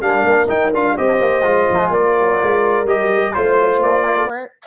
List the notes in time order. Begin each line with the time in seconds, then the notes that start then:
0.00 G3 D4 A#4 F5
0.23 A#3
0.47 D#4 G5
0.73 D4 F4 F5
0.96 C4 G4 C5 D#5
1.20 A#3
1.43 G#3 F4
1.70 F3
1.89 A#3 A#4 D5
2.42 G#3
2.83 G3 G4 D#5
3.33 A3 F4 C5
3.82 A#3 D5
4.06 A#4
4.16 A4